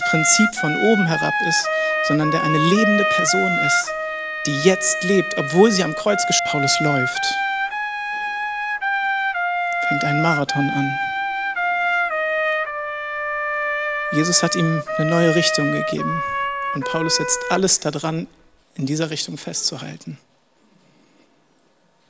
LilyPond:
\new Staff \with { instrumentName = "trumpet" } { \time 4/4 \tempo 4 = 109 f''4 fis''4 gis''4 dis''4 | cis''4 dis''4 f''4 dis''4~ | dis''2. f''4~ | f''4 g''4 gis''2 |
g''4 f''2 g''4~ | g''4 f''4 dis''4 d''4~ | d''2. dis''4~ | dis''4 cis''4. b'4. | }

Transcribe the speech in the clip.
Prinzip von oben herab ist, sondern der eine lebende Person ist, die jetzt lebt, obwohl sie am Kreuz Paulus läuft. Fängt einen Marathon an. Jesus hat ihm eine neue Richtung gegeben und Paulus setzt alles daran, in dieser Richtung festzuhalten.